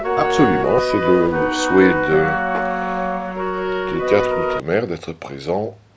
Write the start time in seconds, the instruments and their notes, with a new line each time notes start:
0.00 bassoon A#3, clarinet F#4, oboe C#5, flute F#5
0.63 bassoon B3, oboe B4, flute D#5
1.29 clarinet D#4, oboe F#4, flute B4
2.09 bassoon F#3, clarinet A#3, flute C#5
3.35 clarinet F#4, oboe A#4
3.97 bassoon B3, oboe B4, flute D#5
4.29 oboe A#4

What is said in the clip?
Absolument, c'est le souhait de, de Théâtre d'Outre-mer d'être présent.